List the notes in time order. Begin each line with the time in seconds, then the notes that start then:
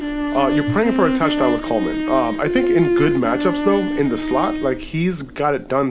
0.00 D4
0.82 C4
1.21 D4
1.60 D#4
2.42 F4
3.21 D4
4.03 D#4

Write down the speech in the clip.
Uh, you're praying for a touchdown with Coleman. Um, I think in good matchups though, in the slot, like he's got it done